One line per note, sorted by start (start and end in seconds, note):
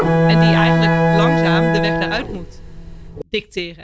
0.00 2.20 E3
0.00 2.18 E4
0.00 2.18 B4
0.00 2.22 G#5